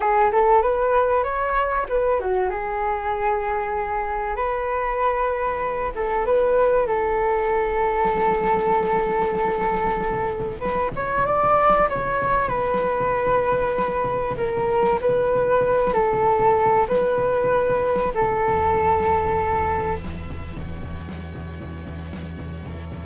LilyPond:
\new Staff \with { instrumentName = "flute" } { \time 4/4 \tempo 4 = 96 gis'8 a'8 b'4 cis''4 b'8 fis'8 | gis'2. b'4~ | b'4. a'8 b'4 a'4~ | a'1~ |
a'4 b'8 cis''8 d''4 cis''4 | b'2. ais'4 | b'4. a'4. b'4~ | b'4 a'2. | }